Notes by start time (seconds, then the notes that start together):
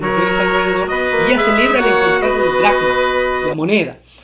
0.00 F#3 F#4 A#4 C#5
0.87 B3 B4 D#5
1.11 A#3
1.34 G#3 G#4 E5
1.74 A#3 F#4 C#5 F#5
2.21 B3 B4 D#5